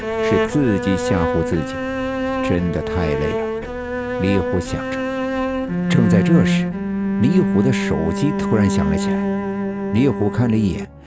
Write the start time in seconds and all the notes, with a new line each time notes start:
0.00 A3
0.49 B3
1.55 C4
2.58 A3
3.65 B3
4.66 C4
5.68 F3
6.71 G3